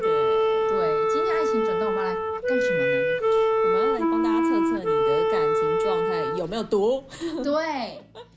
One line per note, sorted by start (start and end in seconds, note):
0.00 2.40 A4
2.42 3.20 B4
3.20 3.98 A4
3.98 4.78 E4
4.83 6.43 A4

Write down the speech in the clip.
对，对，今天爱情诊断我们要来干什么呢？我们要来帮大家测测你的感情状态有没有毒。对，